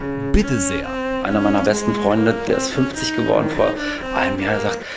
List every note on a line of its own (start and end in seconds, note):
0.00 0.41 C#3
0.42 0.84 C#4
0.84 1.26 C4
1.29 1.69 C#4
1.69 2.11 G#3
2.12 2.50 A#3
2.50 2.71 C4
2.73 2.94 C#4
2.94 3.35 D#4
3.35 3.56 D#3
3.59 3.76 D#4
3.76 3.97 D4
4.01 4.38 C4
4.38 4.80 A#3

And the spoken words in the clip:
Bitte sehr. Einer meiner besten Freunde, der ist 50 geworden vor einem Jahr, der sagt,